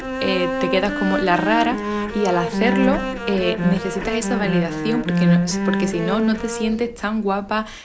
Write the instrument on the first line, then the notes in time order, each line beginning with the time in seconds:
cello
0.00 C4
0.87 D4
1.27 D#4
1.70 G#3
2.09 A#3
2.52 G3
2.95 C4
3.16 A#3
3.38 A3
3.58 F3
3.77 A#3
4.03 A3
4.22 G3
4.45 F3
4.66 D#3
5.05 F3
5.50 G3
5.92 A3
6.36 A#3